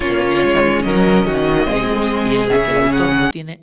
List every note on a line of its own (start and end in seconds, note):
0.00 0.41 A#3
0.00 1.64 C#4
0.00 0.82 F4
0.00 0.82 C#5
0.44 0.84 G#3
0.82 1.25 F#3
0.82 1.26 A#4
0.82 2.49 D#5
1.25 1.67 D#3
1.25 1.67 F#4
1.64 2.50 G#3
1.64 2.47 C4
1.64 3.31 G#4
2.50 3.31 C#3
2.50 3.31 C#4
2.50 2.92 E5
2.92 3.31 F#5